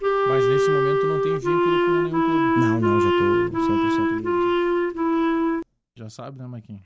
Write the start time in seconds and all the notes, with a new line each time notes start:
0.00 G4
1.42 F4
2.10 E4
2.79 F4
3.50 E4
4.22 F4
4.93 E4